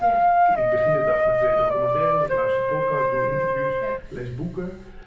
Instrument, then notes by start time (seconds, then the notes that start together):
flute
0.00 F5
0.56 D#5
1.69 D5
2.29 C5